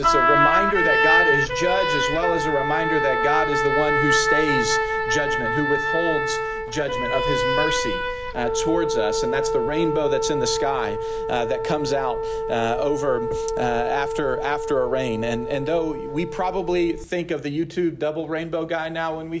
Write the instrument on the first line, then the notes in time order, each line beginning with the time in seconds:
oboe
0.02 E4
0.73 A4
1.49 B4
2.21 A4
6.87 B4
8.33 A4